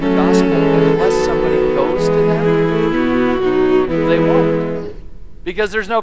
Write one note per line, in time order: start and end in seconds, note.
0.00 0.50 F#3
0.00 0.50 A3
0.00 0.97 C#4
0.00 1.94 A4
0.50 0.98 E3
0.50 0.99 G#3
0.98 1.96 D#3
0.98 1.95 F#3
0.98 2.43 B3
1.95 2.92 E3
1.95 2.68 G#3
1.95 2.94 G#4
2.44 3.41 E4
2.69 2.91 A3
2.91 3.87 B2
2.91 3.40 B3
2.91 3.88 F#4
3.40 3.88 F#3
3.40 3.87 D#4
3.87 4.84 E3
3.87 4.90 G#3
3.87 4.84 B3
3.87 4.85 E4